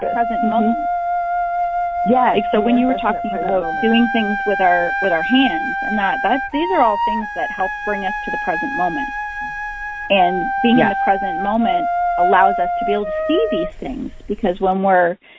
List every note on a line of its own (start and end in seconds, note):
0.00 3.61 F5
3.61 6.50 G5
6.51 7.20 A#5
7.20 10.09 G#5
10.11 11.56 G5
11.58 12.99 F5
12.99 13.71 D#5